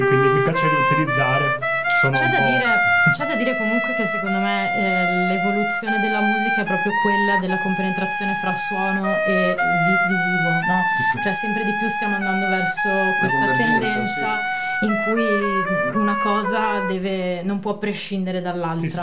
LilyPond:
\new Staff \with { instrumentName = "trumpet" } { \time 4/4 \tempo 4 = 113 g'4 c''4 d''4 e''8 f''8 | g''4 f''4 e''2 | f''2. g''4~ | g''8 gis''8 ais''4 gis''2~ |
gis''4 dis''4 f''4 fis''4 | a''4 gis''2 fis''4 | gis''4 a''4 fis''2 | e''8 d''8 cis''8 d''8 cis''4 b'4 | }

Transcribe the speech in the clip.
e quindi mi piace riutilizzare c'è da, dire, c'è, da dire, comunque che secondo me eh, l'evoluzione della musica è proprio quella della compenetrazione fra suono e vi- visivo, no? Sì, sì. Cioè sempre di più stiamo andando verso questa tendenza sì. in cui una cosa deve, non può prescindere dall'altra.